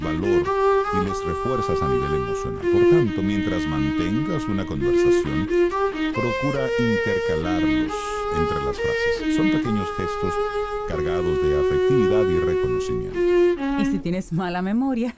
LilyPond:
\new Staff \with { instrumentName = "viola" } { \time 4/4 \tempo 4 = 137 dis'8 f'8 g'4 gis'8 g'4.~ | g'2 f'4 dis'4~ | dis'2. f'4 | dis'8 f'8 g'8 dis'8 c''4 ais'4~ |
ais'4 dis'4 gis'2 | ais'4 dis'4 gis'2~ | gis'4 fis'2.~ | fis'2 f'4 cis'4 | }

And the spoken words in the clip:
valor y les refuerzas a nivel emocional. Por tanto, mientras mantengas una conversación, procura intercalarlos entre las frases. Son pequeños gestos cargados de afectividad y reconocimiento. Y si tienes mala memoria,